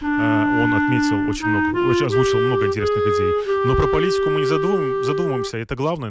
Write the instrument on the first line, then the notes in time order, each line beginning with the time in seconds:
clarinet
0.01 D4
1.39 D#4
1.72 F4
2.08 G4
2.76 G#4
3.45 G4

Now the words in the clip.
э, он отметил очень много, озвучил много интересных идей. Но про политику мы не задумываем, задумываемся, это главное.